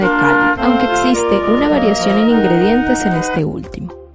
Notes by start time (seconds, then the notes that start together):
0.00 A#3 D4 F4 A#4
0.56 A3 C4 C5 F5
0.86 F4
1.13 A#3 A#4 D5
1.40 G#3
1.69 F#3 A#3 D#5
1.98 F3
2.24 D#3 D#4 F#5
2.80 D#4
3.13 B4